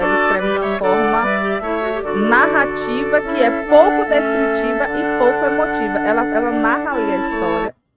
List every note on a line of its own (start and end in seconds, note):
0.00 0.39 D4
0.00 0.40 F#4
0.00 0.38 A4
0.00 0.60 D5
0.38 0.80 G3
0.38 0.80 G4
0.38 0.59 B4
0.60 0.81 C#5
0.60 0.80 E5
0.80 1.21 D3
0.80 1.21 A4
0.80 1.62 D5
0.80 1.22 F#5
1.21 1.60 G3
1.21 1.41 B4
1.21 2.01 E5
1.41 1.61 G4
1.60 2.00 A3
1.60 1.81 E4
1.60 2.03 C#5
1.81 1.91 F#4
1.94 2.04 G4
2.01 3.22 D3
2.01 3.23 F#4
2.01 7.30 A4
2.01 3.22 D5
3.22 3.62 C#4
3.22 3.63 E4
3.22 3.65 E5
3.65 4.05 D4
3.65 4.06 D4
3.65 4.06 F#5
4.06 4.83 A3
4.06 4.87 C#4
4.06 4.87 E5
4.83 6.45 D3
4.83 6.88 D4
4.83 6.89 F#5
6.48 6.89 D4
6.88 7.30 C#4
6.88 7.68 E4
6.88 7.68 A5
7.30 7.68 A3
7.30 7.68 C#5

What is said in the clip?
ela escreve de uma forma narrativa que é pouco descritiva e pouco emotiva. Ela, ela narra ali a história,